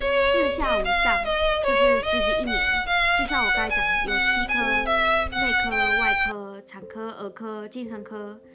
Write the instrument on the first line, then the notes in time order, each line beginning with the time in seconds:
violin
0.01 C#5
0.62 D#5
0.84 F5
1.24 D#5
1.63 C#5
2.03 D#5
2.46 F#5
2.86 F5
3.28 F#5
3.69 G#5
4.07 F#5
4.48 G#5
4.86 E5
5.32 F#5
5.71 G5